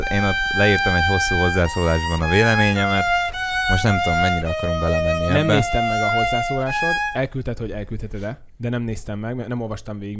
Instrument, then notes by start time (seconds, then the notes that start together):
violin
0.00 G5
1.64 A#5
2.22 G#5
2.75 F5
3.33 F#5
3.86 F5
4.45 D#5
5.55 F5
6.65 G#5